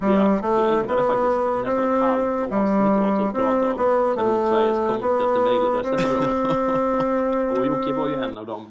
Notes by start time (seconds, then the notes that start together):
0.00 G3
0.41 A3
0.87 B3
1.64 C4
2.50 G3
3.33 C4
3.76 B3
4.15 A3
5.00 B3
5.82 C4